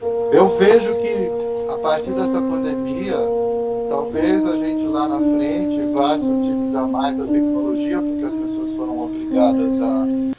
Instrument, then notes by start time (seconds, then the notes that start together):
tuba
0.01 A#3
2.05 C4
3.09 A#3
4.14 D#4
5.16 D4
6.20 C4
7.26 D4
8.27 D#4
9.30 C4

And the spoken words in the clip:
eu vejo que a partir dessa pandemia, talvez a gente lá na frente vá se utilizar mais da tecnologia, porque as pessoas foram obrigadas a,